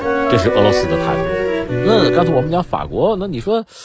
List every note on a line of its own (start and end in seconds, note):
0.00 0.43 A#3
0.00 0.41 C#4
0.00 0.41 C#5
0.00 0.24 F#5
0.24 0.44 E5
0.41 0.83 B3
0.41 0.83 F#4
0.41 1.25 B4
0.41 0.83 D5
0.83 1.24 E3
0.83 1.26 G4
0.83 1.66 C#5
1.27 1.68 F#3
1.27 1.45 F#4
1.27 1.68 A#4
1.45 1.66 E4
1.67 2.52 B2
1.67 2.50 D4
1.67 2.51 F#4
1.67 2.51 B4